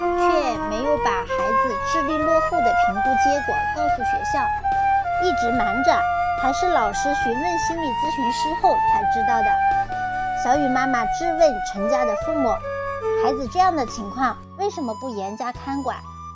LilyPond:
\new Staff \with { instrumentName = "flute" } { \time 4/4 \tempo 4 = 143 f'4 dis'4 ais'4 c''4 | cis''4 dis''4 f''4 g''4 | gis''4 f''8 g''8 gis''4 g''4 | f''1~ |
f''8 g''4 a''4 ais''4.~ | ais''8 a''4 g''2 fis''8~ | fis''1 | d''4 e''4 cis''4 a'4 | }